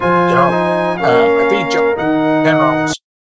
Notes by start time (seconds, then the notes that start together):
0.00 F3 F4 C5 G#5
0.50 D#4
0.97 A#3 C#4 A#4 F5
1.96 D#3 D#4 F#5
2.46 D#5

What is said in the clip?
You know, uh, I beat John 10 rounds.